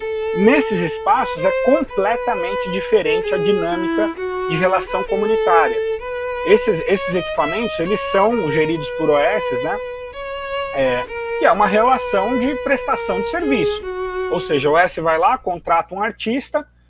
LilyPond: \new Staff \with { instrumentName = "violin" } { \time 4/4 \tempo 4 = 130 a'2~ a'8 b'8 c''4 | b'2~ b'8 a'8 gis'4 | e'4 fis'4. b'8 a'4~ | a'4 b'2 cis''8 dis''8 |
e''8 dis''8 cis''4 ais'4 b'4~ | b'2 cis''4. b'8 | ais'4 b'2. | ais'4 gis'4 fis'2 | }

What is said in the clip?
Nesses espaços é completamente diferente a dinâmica de relação comunitária. Esses, esses equipamentos, eles são geridos por OS, né? É, que é uma relação de prestação de serviço. Ou seja, o S vai lá, contrata um artista,